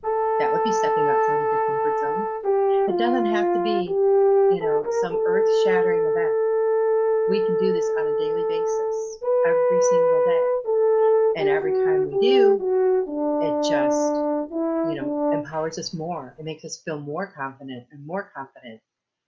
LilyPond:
\new Staff \with { instrumentName = "horn" } { \time 4/4 \tempo 4 = 124 a'1~ | a'4 g'4 f'2 | g'4. a'8 ais'8 a'4.~ | a'1~ |
a'2. b'4~ | b'2 a'4. g'8 | fis'4 g'4 fis'4 d'4~ | d'2 e'4 d'4 | }